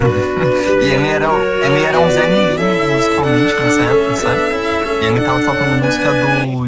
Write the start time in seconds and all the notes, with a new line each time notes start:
0.00 B3 D4 F#4 B4
0.63 G3 B4
1.26 F#3 F#4 A#4 C#5
1.93 B3 B4 D5
2.57 C#4 E4 A4 E5
3.22 D4 F#5
3.85 A3 C#4 E5
4.22 B3 D4
4.50 C#4 E4
4.83 A3 C#4
5.17 D4 F#5
5.50 C#4
5.80 B3 B4 G#5